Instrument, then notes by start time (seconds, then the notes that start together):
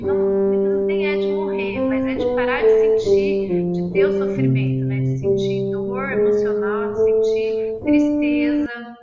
tuba
0.02 G3
1.74 C4
2.18 B3
2.59 A3
3.04 G3
3.47 F3
3.93 G3
4.36 C3
5.22 G3
6.11 G#3
6.94 A3
7.85 D4